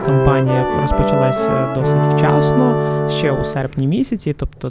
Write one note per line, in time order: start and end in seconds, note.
0.00 0.46 C3
0.00 0.45 E4
0.00 0.43 G4
0.00 0.46 C5
0.43 0.68 B3
0.43 1.35 D4
0.43 0.88 F#4
0.43 0.89 D5
0.68 0.90 A3
0.88 1.35 G3
0.88 1.33 B4
0.88 1.79 E5
1.35 1.78 A3
1.35 1.80 C#4
1.35 1.55 A4
1.55 1.77 E4
1.78 3.57 D3
1.78 3.61 A3
1.78 3.58 F#4
1.78 3.58 D5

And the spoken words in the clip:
кампанія розпочалася е, досить вчасно, ще у серпні місяці, тобто